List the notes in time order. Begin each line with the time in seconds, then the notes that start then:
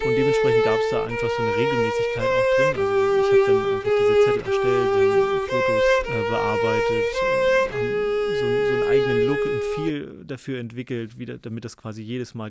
0.00 A4
1.09 A#4
2.19 C5
2.75 G4
3.84 G#4
4.45 G4
5.48 C5
6.04 A#4
7.13 C5
7.71 G#4